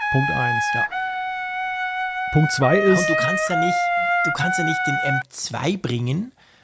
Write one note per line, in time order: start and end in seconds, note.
0.00 0.87 G#5
0.91 2.61 F#5
2.61 3.48 D#5
3.49 4.36 F5
4.38 5.22 F#5